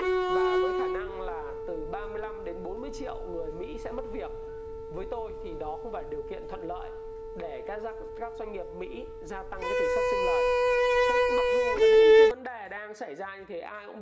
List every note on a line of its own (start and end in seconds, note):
0.00 1.07 F#4
1.07 9.62 A4
9.62 11.76 B4
11.78 12.31 A4